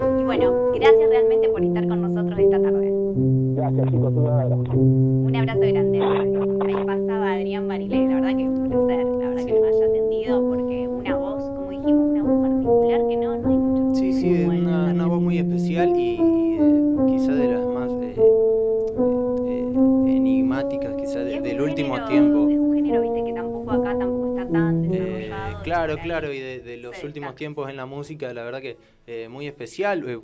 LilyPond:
\new Staff \with { instrumentName = "tuba" } { \time 4/4 \tempo 4 = 76 c'8 b8 a4 f4 g4 | c4 b,4 c4 g4~ | g2 c'4 b4 | a4 b4 cis'4 d'8 c'8 |
ais4 c'4 f2 | f'8 e'8 d'8 c'8 b4 a4 | b4 c'4 cis'2 | d'4 ais4 b4 e8 fis8 | }